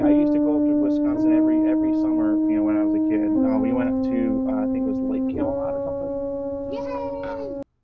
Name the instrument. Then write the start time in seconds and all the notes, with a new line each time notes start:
tuba
0.00 D4
1.14 D#4
3.34 C4
5.37 C#4